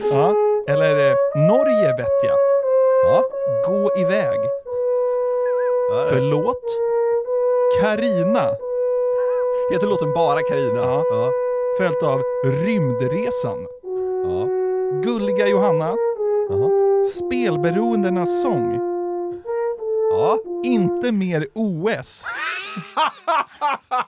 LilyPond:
\new Staff \with { instrumentName = "horn" } { \time 4/4 \tempo 4 = 91 gis'4 cis''4 dis''4 cis''4 | c''4 cis''2 b'4~ | b'2 ais'4 b'4 | cis''4 b'2.~ |
b'1~ | b'4 fis'2 b'4 | ais'8 gis'8 g'4 f'2~ | f'4. ais'8 a'4 f'4 | }